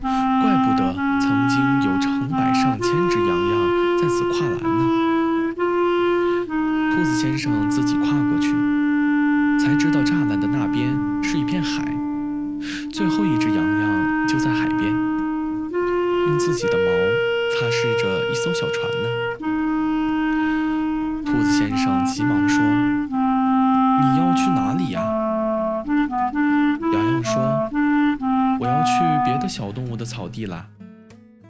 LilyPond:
\new Staff \with { instrumentName = "clarinet" } { \time 4/4 \tempo 4 = 65 c'4 cis'4. c'8 f'4~ | f'4 e'4 f'4 dis'4 | d'1~ | d'2 dis'2~ |
dis'4 f'4 ais'2~ | ais'4 dis'2 d'8 c'8 | d'4 c'2 a4 | d'16 b16 d'8 e'8 a8 d'8 c'8 b4 | }